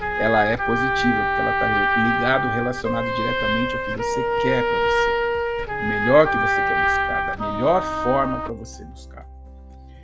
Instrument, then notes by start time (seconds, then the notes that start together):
oboe
0.00 G#4
0.58 G4
2.84 C5
3.98 A#4
5.67 G#4
6.23 G4
7.37 D#4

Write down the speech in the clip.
ela é positiva, porque ela está ligado, relacionado diretamente ao que você quer para você, o melhor que você quer buscar, da melhor forma para você buscar.